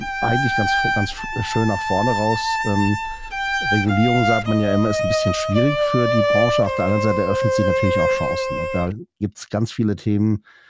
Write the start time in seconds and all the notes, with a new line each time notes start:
0.00 G5
1.16 A5
3.30 G5
3.88 F5
4.45 D#5
5.54 D5
6.65 C5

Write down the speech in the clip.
eigentlich ganz, ganz schön nach vorne raus. Ähm, Regulierung, sagt man ja immer, ist ein bisschen schwierig für die Branche. Auf der anderen Seite eröffnet sie natürlich auch Chancen. Und da gibt es ganz viele Themen,